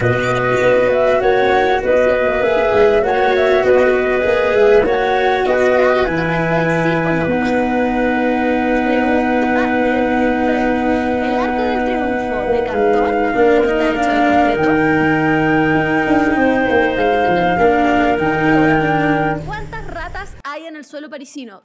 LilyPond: <<
  \new Staff \with { instrumentName = "flute" } { \time 4/4 \tempo 4 = 99 dis''4. e''8 fis''4 dis''4 | e''4 fis''8 e''8 dis''4. e''8 | fis''4 dis''4 gis''2 | fis''1~ |
fis''1~ | fis''4 f''4. dis''8 f''4 | g''1 | f''2 g''2 | }
  \new Staff \with { instrumentName = "clarinet" } { \time 4/4 b'2 cis''4 b'4~ | b'4 cis''4 b'2 | cis''4 b'2.~ | b'1~ |
b'1~ | b'2 ais'2~ | ais'2. c''4~ | c''4 ais'2. | }
  \new Staff \with { instrumentName = "cello" } { \time 4/4 fis'1 | gis'4 fis'2 gis'4 | fis'2 e'2 | dis'1~ |
dis'1~ | dis'2 d'8 dis'8 d'4 | dis'1~ | dis'4 d'4 dis'4 d'4 | }
  \new Staff \with { instrumentName = "tuba" } { \time 4/4 b,4 b4 ais4 b4 | ais8 gis8 ais4 b4 ais8 gis8 | ais4 b4 e2 | b1~ |
b1~ | b8 ais8 gis4 ais2 | dis2 dis'8 d'8 c'8 ais8 | gis8 f8 ais4 dis2 | }
>>